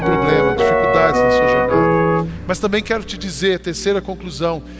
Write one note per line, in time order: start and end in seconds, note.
0.00 0.56 C#4
0.00 0.26 A#4
0.00 0.57 F#5
0.06 0.27 F#3
0.26 0.55 G#3
0.26 0.54 B4
0.56 1.12 A#3
0.56 1.69 F#4
0.56 1.12 C#5
0.56 1.12 E5
1.12 1.68 B3
1.12 2.25 B4
1.12 1.68 D#5
1.69 2.26 E3
1.69 2.25 G#4
1.69 2.25 C#5